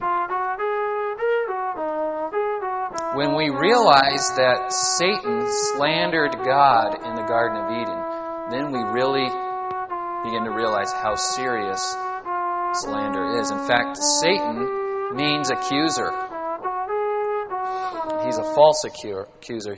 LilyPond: \new Staff \with { instrumentName = "trombone" } { \time 4/4 \tempo 4 = 103 f'8 fis'8 gis'4 ais'8 fis'8 dis'4 | gis'8 fis'8 e'8 dis'8 cis'4 fis'4~ | fis'4 gis'4 dis'8 e'8 fis'8 dis'8 | e'2. fis'4~ |
fis'4 f'4 fis'2~ | fis'4 f'4 cis'2 | d'4 g'4 fis'2 | e'8 fis'8 gis'4 fis'8. e'16 dis'4 | }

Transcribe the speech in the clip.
when we realize that Satan slandered God in the Garden of Eden, then we really begin to realize how serious slander is. In fact, Satan means accuser. He's a false accuser.